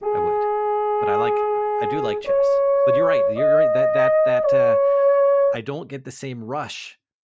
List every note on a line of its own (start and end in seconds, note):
0.01 2.23 G#4
2.25 3.35 C#5
3.35 4.43 D#5
4.43 5.55 C#5